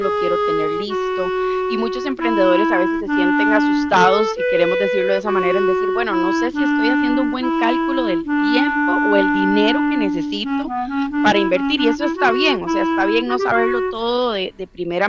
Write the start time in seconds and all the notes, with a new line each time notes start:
0.00 G#4
0.86 F#4
2.17 E4
3.05 D4
3.94 A4
4.36 B4
5.24 F#4
6.08 E4
6.51 D4
7.39 E4
8.24 D4
10.41 C#4
10.66 B3
10.87 C#4
11.09 D4
11.30 E4
11.52 C#4
11.75 D4
11.97 E4
12.14 F#4
12.63 E4
13.25 F#4
13.38 G4
13.50 F#4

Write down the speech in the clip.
lo quiero tener listo. Y muchos emprendedores a veces se sienten asustados y queremos decirlo de esa manera, en decir, bueno, no sé si estoy haciendo un buen cálculo del tiempo o el dinero que necesito para invertir. Y eso está bien, o sea, está bien no saberlo todo de, de primera